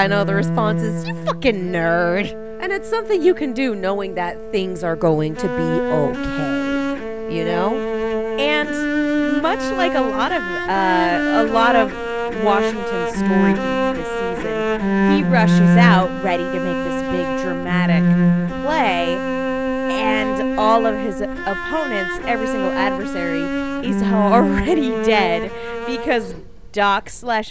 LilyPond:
\new Staff \with { instrumentName = "cello" } { \time 4/4 \tempo 4 = 73 e2 a2~ | a2~ a8 b4 cis'8~ | cis'8 a2 d'4 c'8~ | c'8 f'8 e'8 d'8 c'8 ais8 a8 ais8 |
g8 c'8 ais8 a8 g8 f4 c'8~ | c'4. f4 c'4.~ | c'2 f'4 c'4 | cis'4 g4 a4 ais4 | }